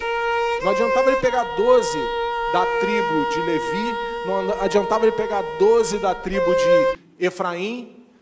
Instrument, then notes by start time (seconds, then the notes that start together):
violin
0.00 A#4
0.60 C5
1.22 A#4
6.32 C5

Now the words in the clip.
Não adiantava ele pegar doze da tribo de Levi, não adiantava ele pegar doze da tribo de Efraim,